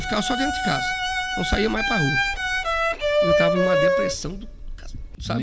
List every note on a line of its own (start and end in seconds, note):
0.00 1.76 F#5
1.76 2.35 G5
2.36 2.64 F#5
2.64 2.94 E5
3.00 3.55 D5
3.55 4.14 C#5